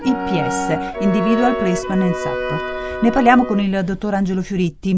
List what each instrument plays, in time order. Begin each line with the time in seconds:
0.00 bassoon F#3, clarinet C#4, oboe A#4, flute F#5
0.92 bassoon A#3, clarinet F#4, oboe C#5, flute E5
1.81 bassoon B3, oboe B4, flute D#5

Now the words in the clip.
IPS, Individual Placement and Support. Ne parliamo con il dottor Angelo Fioritti,